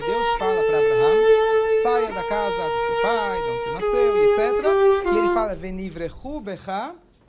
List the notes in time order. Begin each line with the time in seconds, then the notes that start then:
0.00 A#4
0.39 A4
2.10 A#4
3.79 G#4
4.63 G4
5.04 F4